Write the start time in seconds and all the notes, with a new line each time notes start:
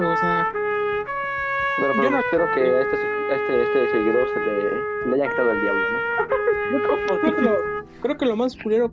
0.00 A4
0.53 G#4
1.06 C#5
2.09 B4
2.37 A4
2.59 G#4
5.24 A#4
6.29 G#4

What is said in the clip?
o sea. Pero, pero espero que a este, este, este seguidor se le, le hayan quitado el diablo, ¿no? creo, que lo, creo que lo más culero